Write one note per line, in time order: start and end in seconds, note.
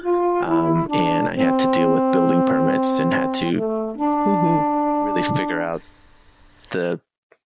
0.00 0.44 F4
0.44 0.86 E4
0.86 1.30 D4
1.32 3.52 C4
3.53 3.95 A3
3.95 5.72 D4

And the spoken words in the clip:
um, and I had to deal with building permits and had to mm-hmm. really figure out the